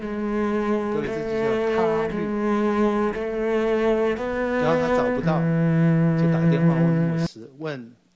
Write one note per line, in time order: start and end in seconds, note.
0.00 1.03 G#3
1.06 2.10 A3
2.10 3.14 G#3
3.14 4.17 A3
4.17 5.20 B3
5.22 7.26 E3